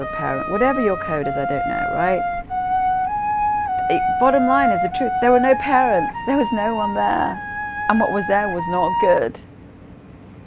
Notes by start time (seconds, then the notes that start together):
0.00 D#5
1.21 F5
2.47 F#5
3.06 G#5
3.66 F#5
4.28 F5
4.89 F#5
5.49 G#5
6.13 A#5
7.33 G#5
8.57 A#5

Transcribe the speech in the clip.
a parent. Whatever your code is, I don't know, right? It, bottom line is the truth. There were no parents. There was no one there. And what was there was not good.